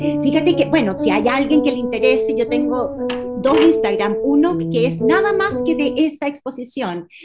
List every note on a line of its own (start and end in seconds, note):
0.00 0.50 D4
0.50 0.97 C#4
0.97 1.22 D4
1.23 1.48 C#4
1.49 1.98 B3
1.98 2.48 A3
2.48 2.73 D4
2.73 2.97 C#4
2.97 3.47 B3
3.50 4.48 A3
4.48 4.98 E3
5.00 5.50 A3
5.50 6.00 B3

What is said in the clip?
Fíjate que, bueno, si hay alguien que le interese, yo tengo dos Instagram, uno que es nada más que de esa exposición